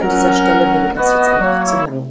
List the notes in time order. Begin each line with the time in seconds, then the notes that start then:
0.00 F#3 C#4 A#4 F#5
0.94 B3 F#4 D#5
1.38 F#3 A#3 C#5
1.65 E4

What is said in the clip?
an dieser Stelle würde das jetzt einfach zu lang